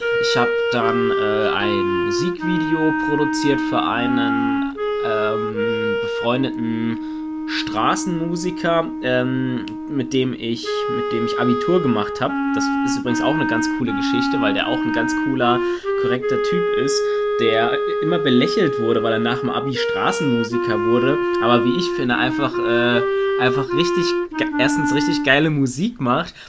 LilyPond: \new Staff \with { instrumentName = "clarinet" } { \time 4/4 \tempo 4 = 76 ais'4 g'4 f'4 dis'4~ | dis'4 cis'4 gis'4 ais'4 | dis'1~ | dis'4. gis'2 cis'8~ |
cis'8 dis'4 cis'4 dis'4 f'8 | g'8 gis'2.~ gis'8~ | gis'4 ais'4 f'2 | dis'8 f'8 g'4 f'8. dis'16 d'4 | }